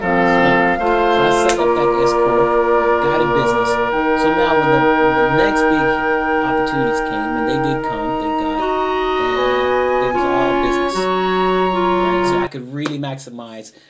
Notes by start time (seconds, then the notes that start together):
0.00 F3 C4 A4 F5
0.78 A3 F4 C5
1.56 A#3 A#4 D5
3.13 A#2
3.90 D#3 D#4 G5
7.81 D#4 A#5
8.58 F#4 D#5
9.34 B3 G#5
10.12 C#4 F4 C#5
10.92 F#3 F#4 A#5
11.72 F4